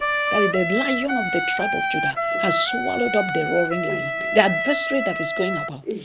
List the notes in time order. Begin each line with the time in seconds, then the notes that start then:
0.00 D5
0.52 E5
1.07 F#5
1.60 G5
2.15 E5
2.65 F#5
3.70 E5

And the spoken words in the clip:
that the lion of the tribe of Judah has swallowed up the roaring lion, the adversary that is going about.